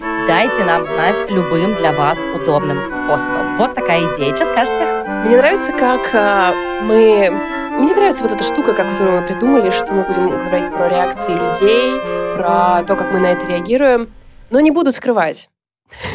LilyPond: <<
  \new Staff \with { instrumentName = "flute" } { \time 4/4 \tempo 4 = 140 cis''4 d''4 e''4 d''4~ | d''4 cis''4.~ cis''16 b'4~ b'16~ | b'8. d''4 e''4 fis''4 g''16~ | g''2. a''8 g''8 |
a''2. g''4 | gis''2 f''4 g''4 | gis''4 g''4 f''4 dis''8 d''8~ | d''2 c''2 | }
  \new Staff \with { instrumentName = "oboe" } { \time 4/4 a'2 cis''4 b'4~ | b'2 ais'8. fis'4~ fis'16~ | fis'8. b'4 c''2 b'16~ | b'8. c''2.~ c''16~ |
c''4 e''4 a'4 c''4~ | c''2 d''8 c''8 ais'4 | c''4 ais'8 dis''8 c''2~ | c''4 b'4 g'2 | }
  \new Staff \with { instrumentName = "clarinet" } { \time 4/4 e'4 fis'4 g'4 fis'4 | g'8 fis'8 e'8 g'8 fis'8 e'16 d'4~ d'16~ | d'8. fis'4 g'4 a'4 d'16~ | d'8. e'8 f'8 g'8 e'8 f'4~ f'16~ |
f'4 e'4 f'4 e'4 | f'2~ f'8 gis'8 g'8 f'8 | dis'8 f'8 g'4 gis'4 g'4 | gis'4 g'8 f'8 dis'2 | }
  \new Staff \with { instrumentName = "bassoon" } { \time 4/4 a4 b4 ais4 b4 | e4 cis4 fis8. b,4~ b,16~ | b,8. b4 c'8 b8 a4 g16~ | g8. c'8 d'8 e'8 c'8 f'4~ f'16~ |
f'8 e'8 d'8 cis'8 d'8 c'4 ais8 | a8 g8 f4 ais4 dis'8 cis'8 | c'8 d'8 dis'8 c'8 gis8 ais8 c'4 | f4 g4 c2 | }
>>